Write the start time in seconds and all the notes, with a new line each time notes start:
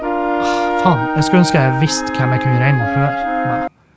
0.00 D4 F4 A#4 F5
0.92 D#4 G5
1.84 C4 G#4 G#5
2.78 C#4 F5
3.21 C4 D#4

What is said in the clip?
ah, faen, jeg skulle ønske jeg visste hvem jeg kunne ringe og høre med,